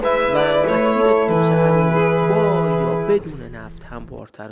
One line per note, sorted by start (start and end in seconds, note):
0.00 0.63 G#3
0.00 3.19 E4
0.00 0.95 B4
0.00 0.35 E5
0.35 0.66 D5
0.66 1.29 A3
0.66 1.29 C#5
0.95 1.90 A4
1.29 3.18 E3
1.29 3.18 B4
1.90 3.16 G#4